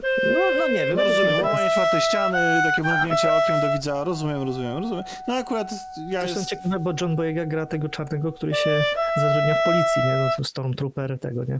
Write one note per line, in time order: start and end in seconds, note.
0.02 0.96 C5
0.96 1.43 D5
1.43 2.32 E5
2.32 2.79 F#5
2.83 3.06 G5
3.08 3.79 E5
3.79 8.51 F#5
8.51 8.96 D5
8.96 10.37 E5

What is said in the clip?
No, no nie wiem. No rozumiem, łamanie jest... czwartej ściany, takie mrugnięcie tak, tak. okiem do widza, rozumiem, rozumiem, rozumiem. No akurat ja Zresztą jest... ciekawe, bo John Boyega gra tego czarnego, który się zatrudnia w policji, nie? No to Stormtrooper tego, nie?